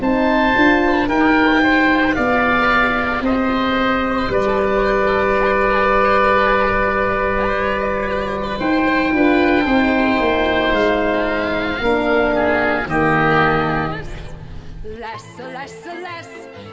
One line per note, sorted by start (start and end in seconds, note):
0.00 0.54 C4
0.00 0.54 D#4
0.00 1.08 C5
0.00 1.08 A5
0.54 1.08 D4
0.54 1.06 F4
1.06 2.15 D#4
1.06 9.10 G4
1.06 1.61 A#4
1.06 2.14 G5
1.63 2.15 C5
2.14 3.20 B3
2.14 3.23 D5
2.14 3.21 F5
3.20 4.27 C4
3.20 4.30 C5
3.20 4.32 D#5
4.29 8.57 G3
4.29 8.58 B4
4.29 8.59 D5
8.59 9.12 D#4
8.59 9.12 C5
8.59 10.74 G5
9.11 9.65 D4
9.11 9.64 F4
9.11 9.65 B4
9.65 10.19 C4
9.65 11.80 D#4
9.65 11.79 C5
10.20 10.71 A#3
10.71 11.79 G#3
10.71 12.88 F5
11.80 12.85 A#3
11.80 12.85 D4
11.80 12.34 A#4
12.34 12.88 G#4
12.85 13.93 D#3
12.85 13.92 A#3
12.85 13.96 G4
12.85 13.96 D#5